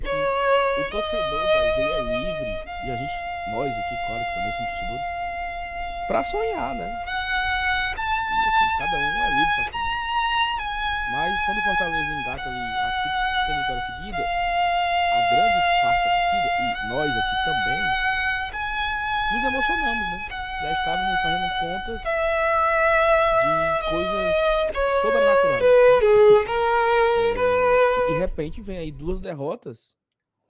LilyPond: \new Staff \with { instrumentName = "violin" } { \time 4/4 \tempo 4 = 68 cis''4 dis''2 f''4~ | f''1 | fis''4 a''4 gis''4 ais''4 | gis''2 fis''2 |
f''2. fis''4~ | fis''4 gis''2 fis''4~ | fis''4 e''2 dis''4 | cis''4 b'8 gis'8 ais'4 b'4 | }